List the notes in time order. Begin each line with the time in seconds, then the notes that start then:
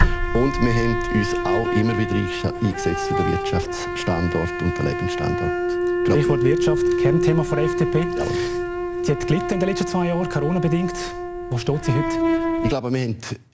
0.00 F4
2.73 G4
3.64 F4
11.82 E4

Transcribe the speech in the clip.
Und wir haben uns auch immer wieder eingesetzt für den Wirtschaftsstandort und den Lebensstandort. Stichwort Wirtschaft, Kernthema der FDP. Jawohl. Sie hat gelitten in den letzten zwei Jahren, Corona-bedingt. Wo steht sie heute? Ich glaube, wir haben